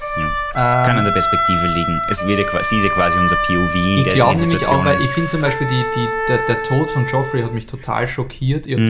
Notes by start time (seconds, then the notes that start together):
0.00 D5
0.54 E5
2.17 D5
4.36 C#5
5.44 A4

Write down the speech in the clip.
Ja. Ähm, Kann an der Perspektive liegen. Es wird ja, sie ist ja quasi unser POV in ich der glaube nämlich auch, weil ich finde zum Beispiel die, die, der, der Tod von Joffrey hat mich total schockiert. Ich habe mhm.